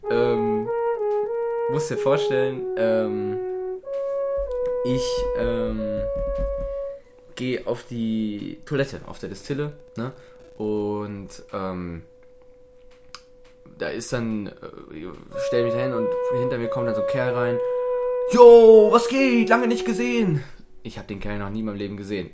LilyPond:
\new Staff \with { instrumentName = "horn" } { \time 4/4 \tempo 4 = 94 gis'4 ais'8 gis'8 ais'4 gis'4 | fis'2 cis''4 b'4~ | b'4 cis''2 b'4~ | b'1~ |
b'1~ | b'1 | cis''4 b'4 cis''4 b'4~ | b'4 ais'4 fis'2 | }